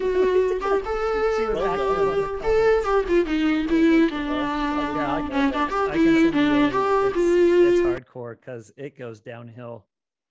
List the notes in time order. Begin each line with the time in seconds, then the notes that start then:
0.00 F#4
0.60 G4
0.85 A4
1.59 G4
2.43 A4
2.84 G4
3.08 F4
3.25 D#4
3.69 E4
4.10 D4
5.31 C#4
5.53 D4
5.70 G4
5.94 E4
6.32 D4
6.71 G4
7.14 F4